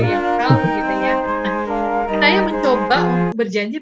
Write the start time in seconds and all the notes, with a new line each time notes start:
0.00 D4 F4 A#4 F5
0.40 D#4 G5
0.81 C4 C5
1.25 G#3 G#5
1.64 D4 A#4 F5
2.07 G3 D#4 D#5
2.49 G#3 G#4 C5
2.91 F3 F4 G#4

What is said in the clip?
yang tahu gitu ya. Nah, saya mencoba untuk berjanji